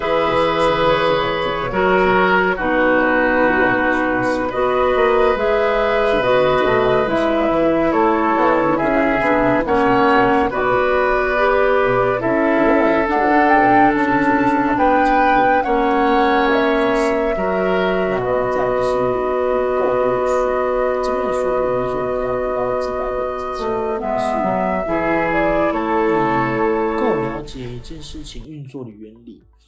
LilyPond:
<<
  \new Staff \with { instrumentName = "flute" } { \time 4/4 \tempo 4 = 70 e''4 cis''2 b'4~ | b'4~ b'16 dis''4 e''4 dis''8.~ | dis''16 e''4 cis''4 e''4 fis''8.~ | fis''16 d''2 e''4 fis''8 g''16~ |
g''16 a''4 g''4 fis''4 e''8.~ | e''4~ e''16 dis''2~ dis''8.~ | dis''1 | e''4. d''8 cis''2 | }
  \new Staff \with { instrumentName = "oboe" } { \time 4/4 b'2 ais'4 fis'4~ | fis'4~ fis'16 b'2~ b'8.~ | b'4~ b'16 a'4 gis'4 cis''8.~ | cis''16 b'2 a'4.~ a'16~ |
a'4~ a'16 b'4 cis''4.~ cis''16~ | cis''16 ais'4 b'2~ b'8.~ | b'1~ | b'4 gis'4 a'2 | }
  \new Staff \with { instrumentName = "clarinet" } { \time 4/4 gis'2 fis'4 dis'4~ | dis'4~ dis'16 fis'4 gis'4 fis'8.~ | fis'16 e'2~ e'8 d'8 cis'8.~ | cis'16 fis'4 g'4 e'4 d'8.~ |
d'2~ d'16 cis'4.~ cis'16~ | cis'16 fis'2.~ fis'8.~ | fis'1 | b4 e'2. | }
  \new Staff \with { instrumentName = "bassoon" } { \time 4/4 e2 fis4 b,4~ | b,4~ b,16 b8 ais8 gis4 b8 a16~ | a16 gis8 e8 a8 b8 cis'8 b8 ais8.~ | ais16 b2 cis'4 d'8.~ |
d'16 cis'4 b4 ais4.~ ais16~ | ais16 fis4 b2~ b8.~ | b2.~ b8 a8 | gis8 fis8 e4 a2 | }
>>